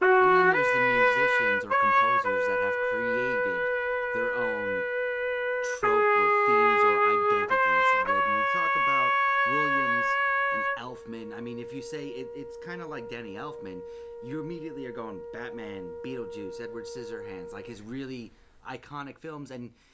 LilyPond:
\new Staff \with { instrumentName = "trumpet" } { \time 4/4 \tempo 4 = 108 fis'4 b'2 cis''4 | b'1~ | b'2~ b'8 gis'4.~ | gis'4. c''4 cis''4.~ |
cis''2.~ cis''8 ais'8~ | ais'1~ | ais'1~ | ais'1 | }